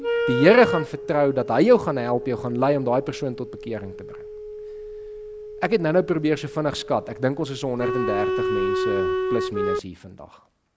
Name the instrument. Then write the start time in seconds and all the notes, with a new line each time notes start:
clarinet
0.00 A#4
0.87 G#4
7.77 F#4
9.51 G#4